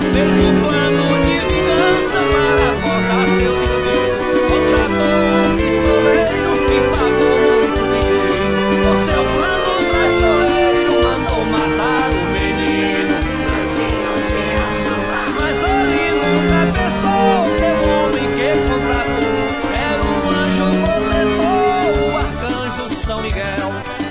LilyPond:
<<
  \new Staff \with { instrumentName = "violin" } { \time 4/4 \tempo 4 = 86 gis'4 cis''4 dis''4 e''4 | fis''4 dis''4 b'4 e''4 | c''4 b'4 a'4 d''4~ | d''4 dis''4 f''4 d''4 |
g''1 | gis''2 f''2 | dis''4 c''4 f''2~ | f''4 dis''2 f''4 | }
  \new Staff \with { instrumentName = "violin" } { \time 4/4 dis'4 gis'8 ais'8 c''4 cis''8 b'8 | ais'4 b'4 fis'4 b'4 | a'4 g'4 fis'4 g'4 | b'4 c''2 ais'4~ |
ais'2. c''4~ | c''2 gis'2 | ais'4 gis'2. | ais'2 gis'2 | }
  \new Staff \with { instrumentName = "viola" } { \time 4/4 c'4 cis'4 fis'4 gis'4 | fis'2 dis'4 e'4~ | e'4 d'2. | g'2 f'2 |
dis'1~ | dis'2 cis'2 | ais4 dis'4 cis'2~ | cis'2 c'4 gis4 | }
  \new Staff \with { instrumentName = "cello" } { \time 4/4 fis4 e4 dis4 cis4 | fis4 b4. a8 g4 | a4 b8 c'8 d'4 b4 | g4 c'8 ais8 a4 ais4 |
dis2 dis'8 d'8 c'8 ais8 | gis2 cis'4~ cis'16 f8. | g4 gis4 cis4 cis'8 c'8 | ais8 gis8 fis4 gis4 cis4 | }
>>